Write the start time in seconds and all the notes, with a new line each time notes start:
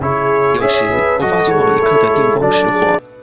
0.00 C#3 E4 G#4 C#5
0.59 C#4 G#4 C#5 E5
0.91 B4
1.21 F#3 F#4 A4 D#5
1.49 G#3 C#5
1.80 A3 E4
2.08 G#3
2.40 F#3 D4 D5
2.71 G#4